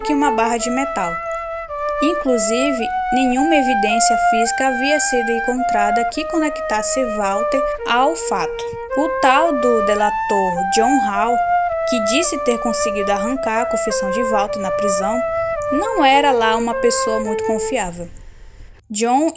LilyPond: \new Staff \with { instrumentName = "flute" } { \time 4/4 \tempo 4 = 108 a'4 e''2 d''4 | e''4 fis''4 g''4 f''4 | g''2 f''4 dis''4~ | dis''4 d''4 ais'2 |
c''4 d''4 a''4 g''4 | f''4 e''4 d''2 | e''4 c''4 d''4 e''4 | d''8 c''8 ais'4 c''4 a'4 | }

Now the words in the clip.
que uma barra de metal. Inclusive, nenhuma evidência física havia sido encontrada que conectasse Walter ao fato. O tal do delator John Hall, que disse ter conseguido arrancar a confissão de Walter na prisão, não era lá uma pessoa muito confiável. John